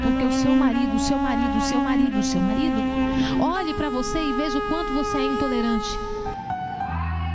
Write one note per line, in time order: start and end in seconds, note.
0.00 0.71 C4
0.72 2.10 C#4
2.10 3.52 C4
3.54 6.34 G#4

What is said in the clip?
porque o seu marido, o seu marido, o seu marido, o seu marido, olhe para você e veja o quanto você é intolerante.